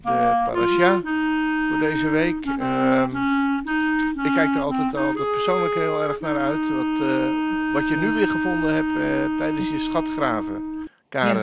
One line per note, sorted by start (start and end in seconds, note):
0.04 0.52 A#3
0.52 1.03 F4
1.03 2.44 D#4
2.44 2.57 C#4
2.57 3.09 C4
3.11 3.63 C#4
3.64 4.14 D#4
4.14 4.66 C#4
4.66 4.92 C4
4.93 5.15 D#4
5.15 6.18 G#4
6.20 10.86 D#4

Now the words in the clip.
De parasha voor deze week. Ik kijk er altijd, altijd persoonlijk heel erg naar uit. Wat, eh, wat je nu weer gevonden hebt eh, tijdens je schatgraven, Ja, Karen.